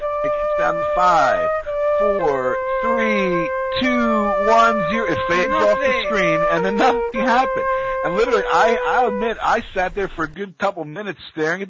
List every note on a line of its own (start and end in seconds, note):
0.00 1.06 D5
1.06 1.61 D#5
1.65 2.18 D5
2.18 3.83 C5
3.83 4.92 D5
4.92 6.02 C5
6.03 6.55 D5
6.55 7.10 A#4
7.13 8.23 C5
8.23 9.33 B4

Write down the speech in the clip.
It down to five, four, three, two, one, zero. It fades Nothing. off the screen, and then nothing happened. And literally, I I'll admit, I sat there for a good couple minutes staring at